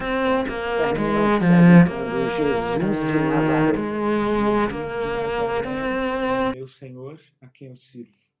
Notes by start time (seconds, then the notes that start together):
0.00 C4
0.48 A#3
0.97 G#3
1.40 F3
1.86 A#3
2.80 D#3
3.76 G#3
4.70 A#3
5.63 C4